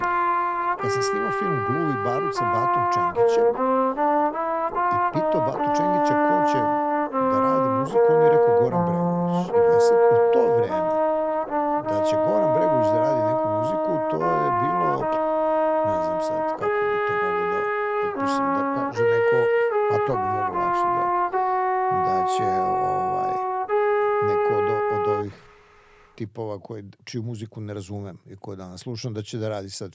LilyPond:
\new Staff \with { instrumentName = "trombone" } { \time 4/4 \tempo 4 = 76 f'4 g'2 f'4 | ais8 c'8 d'8 e'8 f'8 dis'8 d'4~ | d'4 c'4 ais4 f4 | ais4. dis'4 d'8 dis'4~ |
dis'2 f'4 dis'4~ | dis'4 gis'2 cis'4 | ais'4 gis'8 fis'8 f'4 fis'4~ | fis'2 gis'2 | }